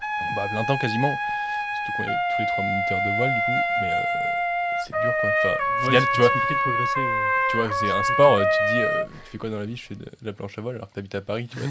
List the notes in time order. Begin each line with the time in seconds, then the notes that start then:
0.00 G#5
2.07 F5
4.92 D#5
5.59 C#5
6.94 C5
7.69 C#5
8.37 D#5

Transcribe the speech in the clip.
Bah, plein temps quasiment. Surtout qu'on est tous les trois moniteurs de voile, du coup. Mais euh, c'est dur, quoi. Enfin, Ouais, c'est- tu vois, compliqué de progresser. euh. tu vois, c'est un sport, euh, tu te dis, euh, tu fais quoi dans la vie? Je fais de la planche à voile alors que t'habites à Paris, tu vois.